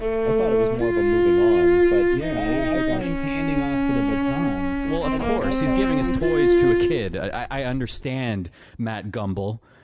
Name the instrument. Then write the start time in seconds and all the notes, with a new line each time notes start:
viola
0.00 A3
0.80 F4
2.20 D#4
3.01 C#4
5.01 C4
5.20 A#3
5.41 C4
6.21 F4